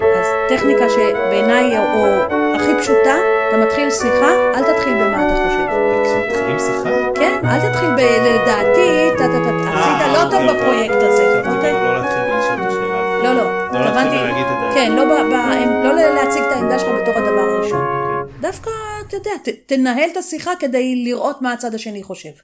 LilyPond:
<<
  \new Staff \with { instrumentName = "trumpet" } { \time 4/4 \tempo 4 = 105 e''2 fis''4 g''4 | fis''4 e''2 d''4 | e''4 fis''4 e''2 | dis''8 e''8 fis''4 dis''4 e''8 dis''8 |
cis''2 dis''4 f''4 | fis''4 gis''4 fis''2 | gis''2 fis''2 | f''4 dis''2 cis''4 | }
  \new Staff \with { instrumentName = "horn" } { \time 4/4 cis''4 b'4 cis''4 b'4 | a'8 b'8 cis''2 b'4 | a'8 g'8 fis'4 b'4 fis'4~ | fis'4 b'2.~ |
b'4 ais'8 gis'8 fis'4 gis'4 | ais'4 b'4 ais'2 | dis''4 cis''8 b'8 ais'4 gis'4~ | gis'4 ais'4 gis'2 | }
  \new Staff \with { instrumentName = "trombone" } { \time 4/4 a'4 e'2 d'8 e'8 | fis'8 gis'8 a'2 fis'4 | e'4 d'2 cis'4 | b8 cis'8 dis'8 e'8 fis'4 b4 |
gis'4 fis'8 e'8 dis'8 cis'8 b4 | cis'8 fis'4 f'8 fis'2~ | fis'4 f'4 fis'4 dis'4 | cis'4. c'16 ais16 c'4 f'4 | }
  \new Staff \with { instrumentName = "tuba" } { \time 4/4 a4 gis4 ais4 b8 cis'8 | d'4 a2 b4 | cis'4 d'4 gis4 ais4 | b4 b,4 b8 ais8 gis8 fis8 |
e4 fis4 b8 ais8 gis4 | fis4 cis'4 fis2 | b4 cis'4 dis'4 c'4 | cis'4 fis4 gis4 cis4 | }
>>